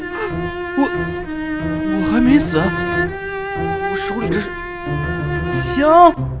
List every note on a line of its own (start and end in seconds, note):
0.00 1.24 F4
1.24 2.48 D#4
2.48 3.06 F4
3.06 4.30 G4
4.33 6.14 F4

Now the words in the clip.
我我还没死。我手里这是枪，